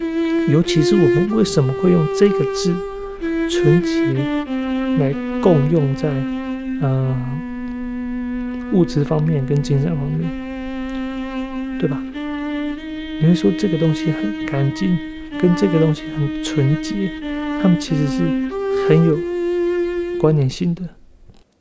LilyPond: \new Staff \with { instrumentName = "viola" } { \time 4/4 \tempo 4 = 94 e'4 f'4 g'2~ | g'4 e'8 f'8 e'8 d'8 c'4 | b4 c'2 b4~ | b1 |
c'2. d'4 | dis'1 | d'4 dis'2 d'4 | c'4 g'4 f'2 | }